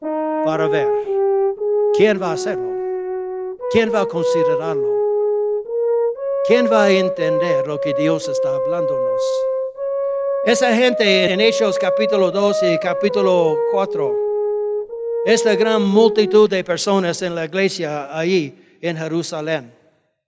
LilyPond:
\new Staff \with { instrumentName = "horn" } { \time 4/4 \tempo 4 = 117 dis'4 gis'4 g'4 gis'4 | fis'2. b'8 ais'8 | b'4 gis'2 ais'4 | cis''2 c''4 cis''4 |
c''2. cis''4~ | cis''4 dis''4 cis''2 | dis''4 cis''8 b'8 ais'4 gis'4~ | gis'4 ais'2 gis'8 fis'8 | }